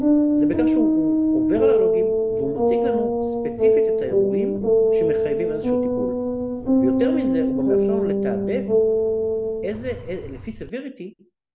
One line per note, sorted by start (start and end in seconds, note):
0.00 0.51 D4
0.53 1.54 D#4
1.56 2.56 A3
2.56 3.58 A#3
3.58 4.09 A3
4.10 4.61 G3
4.63 5.63 A3
5.63 6.65 B3
6.66 7.65 C4
7.65 8.67 G3
8.67 9.68 A3